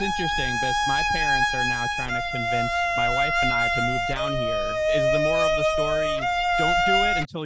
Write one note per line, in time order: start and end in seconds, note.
0.00 2.07 G#5
2.08 4.15 F5
4.16 6.21 D#5
6.21 7.24 F5